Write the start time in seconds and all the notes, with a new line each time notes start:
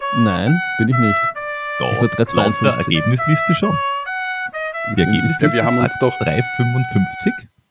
0.00 C#5
0.45 F#5
0.91 E5
1.34 D5
2.26 C#5
2.93 D5
3.17 E5
3.61 C#5
4.05 F#5
4.52 D#5
4.73 E5
4.96 F#5
5.42 E5
5.86 F#5